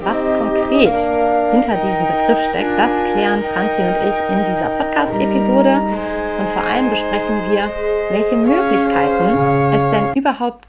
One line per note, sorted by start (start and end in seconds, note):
0.00 0.85 C4
0.00 0.86 D#4
0.00 0.85 G4
0.00 0.84 D#5
0.84 1.70 A#3
0.84 1.68 D4
0.84 5.92 A#4
0.84 1.68 F5
1.68 2.53 D#4
1.68 2.56 D#4
1.68 2.55 G5
2.55 3.38 D4
2.55 3.40 F4
2.55 3.40 G#5
3.38 5.07 D#4
3.38 7.63 D#4
3.38 5.10 G5
5.10 5.91 G3
5.10 5.95 A#5
5.91 8.45 G#3
5.91 8.45 C5
5.91 7.61 G#5
7.61 10.14 G#4
7.61 8.45 D#5
8.45 9.33 C#4
8.45 8.88 C#5
8.45 10.14 F5
8.90 9.28 C5
9.28 10.12 C#5
9.34 10.14 C#3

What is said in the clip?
Was konkret hinter diesem Begriff steckt, das klären Franzi und ich in dieser Podcast-Episode. Und vor allem besprechen wir, welche Möglichkeiten es denn überhaupt